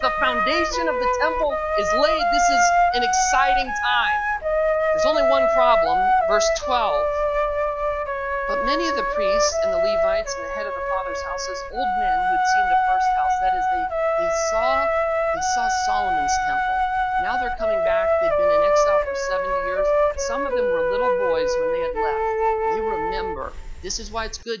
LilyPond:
\new Staff \with { instrumentName = "flute" } { \time 4/4 \tempo 4 = 82 dis''4 b'4 dis''4 f''4 | fis''4 gis''4 dis''4 e''4 | fis''8 e''8 d''2 cis''4~ | cis''8 d''8 e''4 cis''2 |
fis''2. e''4~ | e''4 fis''2. | e''4 d''4 cis''4 d''8 cis''8 | b'2 a'2 | }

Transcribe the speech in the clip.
The foundation of the temple is laid. This is an exciting time. There's only one problem. Verse 12. But many of the priests and the Levites and the head of the father's houses, old men who had seen the first house, that is, they, they saw they saw Solomon's temple. Now they're coming back. They'd been in exile for 70 years. Some of them were little boys when they had left. They remember. This is why it's good